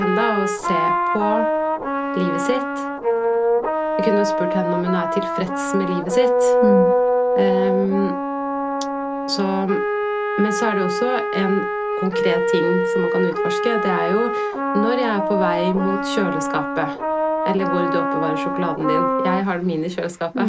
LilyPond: \new Staff \with { instrumentName = "trombone" } { \time 4/4 \tempo 4 = 99 gis'4 f'4 dis'4 cis'4~ | cis'4 ais4 dis'2 | e'4 cis'4 b2~ | b4 cis'2. |
gis'1 | ais'2 gis'2 | cis'4 dis'4 cis'2 | dis'4 cis'2 c'4 | }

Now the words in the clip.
henne da, å se på livet sitt. Vi kunne jo spurt henne om hun er tilfreds med livet sitt. Mm. Um, så, men så er det også en konkret ting som man kan utforske. Det er jo når jeg er på vei mot kjøleskapet, eller hvor du oppbevarer sjokoladen din. Jeg har min i kjøleskapet.